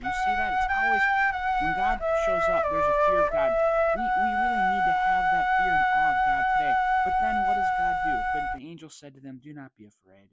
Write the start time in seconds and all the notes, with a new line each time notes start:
0.02 F#5
0.68 G5
1.32 F#5
1.99 E5
2.63 D5
3.30 E5
3.96 F#5